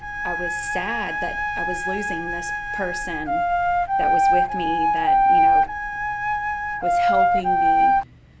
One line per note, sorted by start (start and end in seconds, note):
0.00 3.26 G#5
3.26 3.85 F5
3.87 4.46 G5
4.47 5.05 G#5
5.05 5.65 G5
5.67 6.81 G#5
6.81 7.40 F5
7.43 8.02 G5